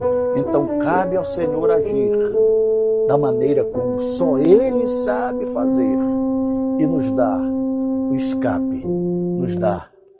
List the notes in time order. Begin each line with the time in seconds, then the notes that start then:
0.00 B3
0.46 E4
0.67 D4
0.93 C#4
1.40 B3
1.60 A3
1.84 G#3
2.32 A3
3.73 B3
4.18 C4
4.67 B3
5.57 C4
8.83 F3